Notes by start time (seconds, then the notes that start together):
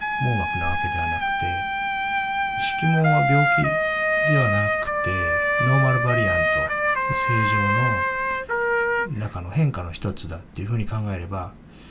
0.00 G#5
1.20 G5
3.03 F5
3.63 D#5
4.86 D5
6.07 D#5
6.69 D5
6.95 C5
8.49 A#4